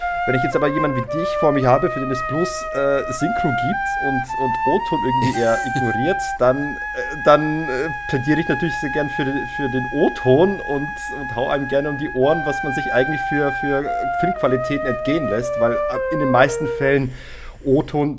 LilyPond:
\new Staff \with { instrumentName = "flute" } { \time 4/4 \tempo 4 = 113 f''4 c''4 d''4 dis''4~ | dis''2 f''4 g''4 | a''4 ais''4 g''2 | gis''1~ |
gis''1~ | gis''2. g''4~ | g''2 f''4 dis''4~ | dis''4 d''4 c''4 ais'4 | }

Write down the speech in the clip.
Wenn ich jetzt aber jemanden wie dich vor mir habe, für den es bloß äh, Synchro gibt und, und O-Ton irgendwie eher ignoriert, dann, äh, dann äh, plädiere ich natürlich sehr gern für den, für den O-Ton und, und hau einem gerne um die Ohren, was man sich eigentlich für, für Filmqualitäten entgehen lässt, weil äh, in den meisten Fällen O-Ton